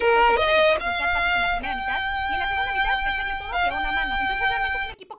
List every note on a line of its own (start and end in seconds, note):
0.00 0.36 A#4
0.36 0.77 D#5
0.80 1.60 F5
1.62 3.52 G5
3.52 3.70 F5
3.70 4.91 G5